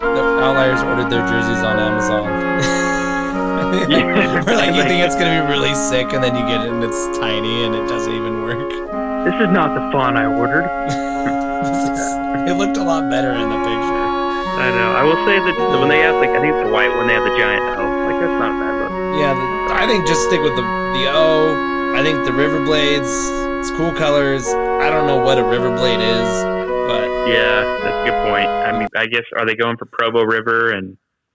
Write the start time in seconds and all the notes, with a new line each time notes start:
0.00 A#3 C#4 F4 A#4
0.53 G#3
1.09 F#3 F#4
1.67 D#4 C5
2.22 F3 C#4 G#4 C#5
3.31 F#3 A#4 D#5
3.87 F3 C4 G#4
4.45 C#3 C#4 F5
5.53 G#3 D#5
6.11 C4
6.65 C#3 F4 C#5
8.86 G#3 C4 D#5
9.99 C#4 F5
11.12 C#3
12.24 C#4
12.76 F#5
13.31 F4 C#5 G#5
14.44 F#3 F#4 A#5
14.98 G#3 F4
15.53 A#3 F#4 F#5
16.65 B3 D#5 G#5
17.75 C#4 F4 C#5
18.87 F#3 F#4 A#5
19.48 G#3
20.02 A#3
20.54 F#3
21.11 C#4 F4 G#5
24.43 A#3 F#4 F#5
25.55 F#3 A#4 E5
26.65 B3 B4 D#5
27.77 G#3 G#4 F5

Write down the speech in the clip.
The Outliers ordered their jerseys on Amazon. yeah. We're like, you think it's gonna be really sick, and then you get it and it's tiny and it doesn't even work. This is not the font I ordered. this is, it looked a lot better in the picture. I know. I will say that when they have like, I think it's the white one. they have the giant O. Like that's not a bad look. Yeah, the, I think just stick with the the O. I think the River Blades, it's cool colors. I don't know what a River Blade is, but Yeah, that's a good point. I mean, I guess are they going for Provo River and